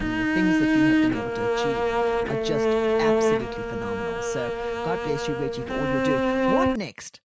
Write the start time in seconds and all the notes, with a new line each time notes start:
0.00 D#4
1.13 A#3
2.27 A3
3.40 A#3
5.69 C4